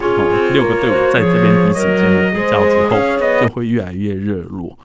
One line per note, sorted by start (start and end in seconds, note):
0.00 0.30 C#4
0.00 0.87 F4
0.00 0.55 G#4
0.00 1.73 C#5
0.31 0.60 C4
0.59 1.16 A#3
0.59 0.87 A#4
0.87 1.17 F#4
0.87 1.16 C5
1.16 1.75 F3
1.16 1.75 G#4
1.16 2.32 C#5
1.73 2.34 F#3
1.73 2.31 A#4
1.73 2.90 D#5
2.31 2.91 G#3
2.31 3.48 G#4
2.31 2.88 C5
2.88 3.19 C#4
2.88 3.47 C#5
2.88 3.19 F5
3.19 3.48 B3
3.19 3.48 D#5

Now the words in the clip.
哈，六个队伍在这边彼此间的比较之后，就会越来越热络。